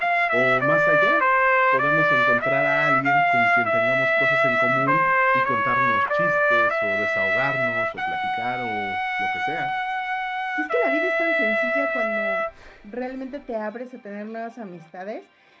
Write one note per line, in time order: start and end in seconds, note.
0.00 0.29 F5
0.29 0.60 E5
0.60 1.20 D5
1.20 1.78 C5
1.78 2.39 D5
2.41 3.02 E5
3.04 3.65 F5
3.65 4.87 E5
4.87 5.44 C5
5.44 6.06 C#5
6.09 6.70 D5
6.70 7.92 E5
7.97 10.69 F#5
10.69 12.52 E5